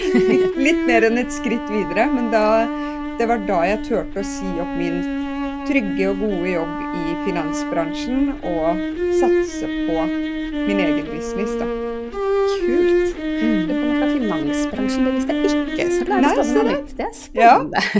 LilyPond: \new Staff \with { instrumentName = "viola" } { \time 4/4 \tempo 4 = 114 fis'4 e'4 d'2~ | d'1 | cis'1 | d'1 |
dis'4 f'4 dis'2 | d'4 ais2 g'4 | f'4 dis'4 d'4 dis'8 d'8 | c'4 d'8. dis'16 f'8 c'8 d'4 | }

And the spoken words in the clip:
Litt mer enn et skritt videre. Men da, det var da jeg turte å si opp min trygge og gode jobb i finansbransjen og satse på min egen business, da. Kult. Du Mm. kommer fra finansbransjen, det visste jeg ikke. Så lærer Nei, du stadig noe nytt. Det er Ja.